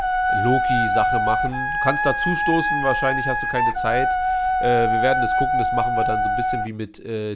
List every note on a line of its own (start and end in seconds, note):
0.00 1.48 F#5
1.51 3.53 G#5
3.53 3.71 A5
3.73 6.67 F#5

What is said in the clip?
Loki-Sache machen. Du kannst da zustoßen, wahrscheinlich hast du keine Zeit. Äh, wir werden das gucken, das machen wir dann so ein bisschen wie mit äh,